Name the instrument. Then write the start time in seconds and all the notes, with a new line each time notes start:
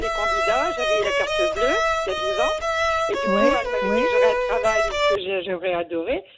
violin
0.02 E5
0.77 D#5
1.03 C#5
1.26 D#5
1.56 E5
2.08 D#5
2.61 E5
3.13 C#5
3.64 B4
4.64 E5
4.91 D5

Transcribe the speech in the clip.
les candidats, j'avais eu la carte bleue il y a 12 ans. Et du Ouais, coup, elle m'avait ouais. dit que j'aurais un travail ou que j'aurais adoré.